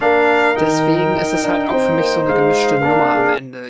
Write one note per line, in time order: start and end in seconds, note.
0.00 0.57 A#3
0.00 0.55 D4
0.00 1.69 A#4
0.00 0.56 F5
0.55 1.14 D#3
0.55 2.81 D#4
0.55 2.25 G5
1.15 1.41 D#4
1.41 1.70 D4
1.69 1.96 C4
1.69 2.81 C5
1.96 2.25 A#3
2.27 2.82 G#3
2.27 3.38 F5
2.81 3.38 A#3
2.81 3.38 D4
2.81 3.09 A#4
3.13 3.38 G#4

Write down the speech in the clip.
deswegen ist es halt auch für mich so eine gemischte Nummer am Ende.